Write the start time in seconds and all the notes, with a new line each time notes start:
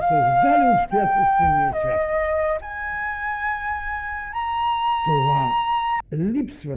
0.00 F5
0.90 G5
1.72 D#5
2.61 G#5
4.32 A#5